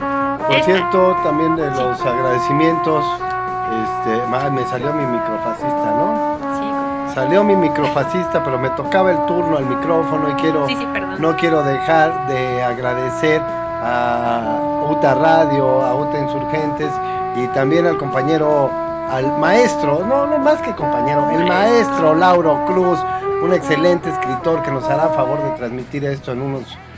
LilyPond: \new Staff \with { instrumentName = "trombone" } { \time 4/4 \tempo 4 = 75 cis'8 dis'8 f'4 fis'8 f'4. | fis'2 e'4 d'4 | cis'4 d'4 e'4 d'4 | cis'2 fis'2 |
e'2 d'2~ | d'4 fis'4 g'8 fis'8 e'4 | d'4 e'4 d'4 cis'4 | d'8 fis'8 g'8 cis'8 fis'8 e'8 dis'4 | }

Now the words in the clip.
Por Esta- cierto, también de Sí. los agradecimientos, este, me salió mi microfascista, ¿no? Sí, como- Salió mi microfascista, pero me tocaba el turno al micrófono y quiero, sí, sí, perdón. no quiero dejar de agradecer a UTA Radio, a UTA Insurgentes y también al compañero, al maestro, no, no más que compañero, el Maestro. maestro Lauro Cruz, un excelente escritor que nos hará favor de transmitir esto en unos,